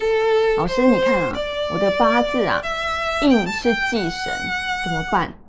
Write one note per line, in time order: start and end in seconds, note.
0.00 0.66 A4
0.67 1.33 C5
1.34 2.63 D5
2.63 3.28 E5
3.30 3.46 G5
3.46 3.62 A5
3.63 3.95 G5
3.95 5.25 F#5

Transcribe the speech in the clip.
老师，你看啊，我的八字啊，印是忌神，怎么办？